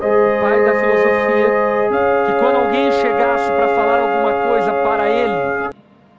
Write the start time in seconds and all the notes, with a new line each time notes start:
0.00 G#3 G#4 C5 D#5
1.90 C#4 C#5 F5